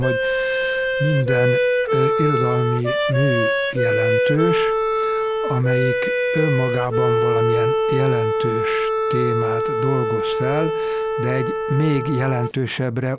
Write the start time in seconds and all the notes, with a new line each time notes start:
0.01 C5
1.26 B4
1.87 A4
2.84 D5
3.12 C#5
3.75 B4
4.36 A4
5.63 B4
6.89 A4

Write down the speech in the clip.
hogy minden ö, irodalmi mű jelentős, amelyik önmagában valamilyen jelentős témát dolgoz fel, de egy még jelentősebbre